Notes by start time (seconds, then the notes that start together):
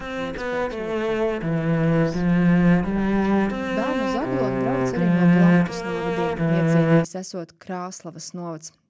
0.00 C4
0.36 B3
0.70 A3
1.42 E3
2.14 F3
2.84 G3
3.50 C4
4.23 C3
4.96 F3
5.66 A#3
6.37 E3